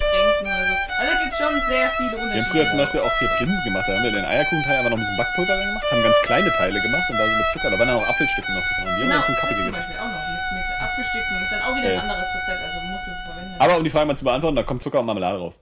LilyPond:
\new Staff \with { instrumentName = "violin" } { \time 4/4 \tempo 4 = 139 d''4 g''4 fis''4 e''4~ | e''4 fis''2 e''4 | fis''2 g''4. fis''8~ | fis''4. d''4 e''4 fis''8~ |
fis''8 e''4 fis''4 g''4 fis''8~ | fis''8 e''2 fis''4.~ | fis''1~ | fis''1 | }